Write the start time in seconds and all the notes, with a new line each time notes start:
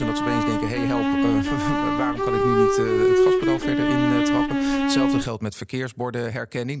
0.00 D4
0.74 C#4
1.44 D4
2.17 G4
2.86 F#4
3.41 E4
3.62 D4
4.49 C#4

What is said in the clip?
En dat ze opeens denken: hé, hey, help, eh, waarom kan ik nu niet het gaspedaal verder in eh, trappen? Hetzelfde geldt met verkeersbordenherkenning.